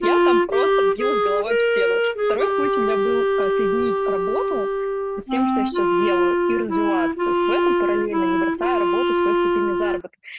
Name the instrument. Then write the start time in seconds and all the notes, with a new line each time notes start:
clarinet
0.00 F4
0.48 G4
0.96 G#4
1.46 A#4
2.15 G#4
2.37 G4
5.26 C4
5.72 F4
6.66 E4
7.16 F4
8.09 E4
8.57 F4